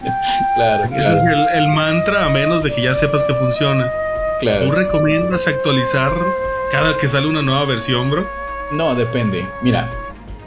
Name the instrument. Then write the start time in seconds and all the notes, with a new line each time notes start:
flute
0.00 G5
0.90 F5
1.75 D#5
2.67 D5
3.55 D#5
4.46 D5
5.31 C5
7.04 C#5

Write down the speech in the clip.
claro, Ese es el, el, mantra a menos de que ya sepas que funciona. Claro. ¿Tú recomiendas actualizar cada que sale una nueva versión, bro? No, depende. Mira,